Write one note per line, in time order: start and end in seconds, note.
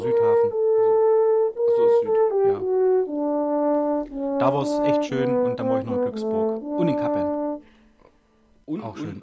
0.00 0.51 A#4
0.51 1.52 A4
1.55 2.05 A#4
2.05 2.30 A4
2.30 2.55 G4
2.57 3.06 F#4
3.06 4.08 D4
4.08 4.59 C#4
4.59 5.08 D4
5.08 5.57 B3
5.57 5.83 C4
5.87 6.11 B3
6.11 6.60 A3
6.60 7.62 D4